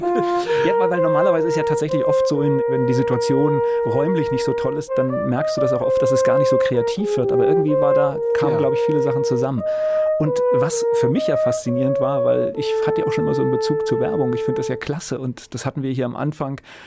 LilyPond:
\new Staff \with { instrumentName = "horn" } { \time 4/4 \tempo 4 = 129 f'4 ais'4 c''4 ais'4 | c''4 ais'2.~ | ais'2~ ais'8 c''8 d''8 dis''8 | d''8 c''2 ais'8 gis'8 g'8~ |
g'8 c''4 ais'2~ ais'8~ | ais'8 dis''4. b'4 ais'4 | dis''4 cis''2 a'4~ | a'1 | }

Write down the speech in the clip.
ja, weil, weil normalerweise ist ja tatsächlich oft so, in, wenn die Situation räumlich nicht so toll ist, dann merkst du das auch oft, dass es gar nicht so kreativ wird. Aber irgendwie war da, kamen, ja. glaube ich, viele Sachen zusammen. Und was für mich ja faszinierend war, weil ich hatte ja auch schon immer so einen Bezug zur Werbung. Ich finde das ja klasse und das hatten wir hier am Anfang